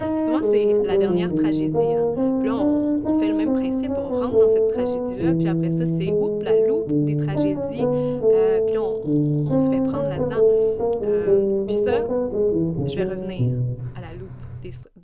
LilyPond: \new Staff \with { instrumentName = "tuba" } { \time 4/4 \tempo 4 = 139 dis'4 gis4 g8 f8 dis4 | ais4 c'4 d'4 dis'4 | c'4 cis'8 b8 a4 b4 | e2 gis4 a4 |
d4 d'8 cis'8 b4 a4~ | a4 d4 c'4 cis'8 b8 | a4 ais8 gis8 g4 gis8 ais8 | b8 gis8 e8 cis8 fis4 b,4 | }